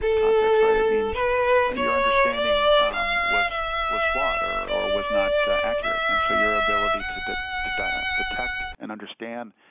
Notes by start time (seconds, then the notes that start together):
0.01 A4
1.14 B4
1.76 C#5
2.33 D5
2.92 F5
3.50 E5
4.68 D5
5.82 E5
6.99 F#5